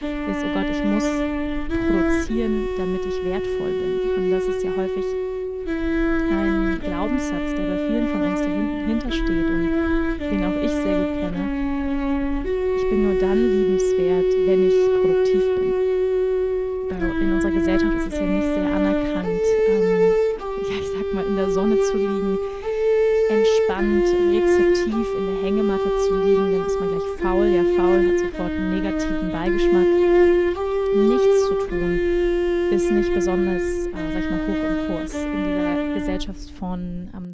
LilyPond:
\new Staff \with { instrumentName = "viola" } { \time 4/4 \tempo 4 = 53 d'4. e'8 fis'2~ | fis'4 e'4 d'2 | e'4 d'4 cis'4 fis'4~ | fis'2. e'4 |
d'4 a'4 g'2 | a'4 f'4 g'2 | f'4 dis'4 f'4 g'4 | f'2 dis'4 d'4 | }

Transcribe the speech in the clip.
ist, oh Gott, ich muss produzieren, damit ich wertvoll bin. Und das ist ja häufig ein Glaubenssatz, der bei vielen von uns dahinter steht und den auch ich sehr gut kenne, ich bin nur dann liebenswert, wenn ich produktiv bin. In unserer Gesellschaft ist es ja nicht sehr anerkannt, ähm, ja, ich sag mal, in der Sonne zu liegen, entspannt, rezeptiv in der Hängematte zu liegen, dann ist man gleich faul. Ja, faul hat sofort einen negativen Beigeschmack. Nichts zu tun ist nicht besonders, äh, sag ich mal, hoch im Kurs in dieser Gesellschaft von, ähm,